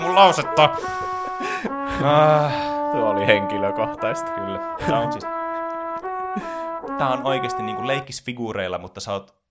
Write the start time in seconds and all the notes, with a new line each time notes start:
0.00 F#4
0.43 E4
0.81 F#4
1.67 C#4
2.47 D4
3.97 E4
4.79 D4
5.21 E4
6.02 F#4
6.41 E4
6.85 C#4
7.26 F#4